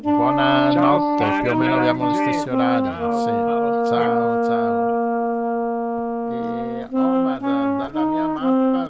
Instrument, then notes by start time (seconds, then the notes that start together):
saxophone
0.00 D4
1.48 D#4
1.97 D4
2.47 C4
2.93 A#3
6.88 C4
7.37 C#4
7.90 D#4
8.38 C4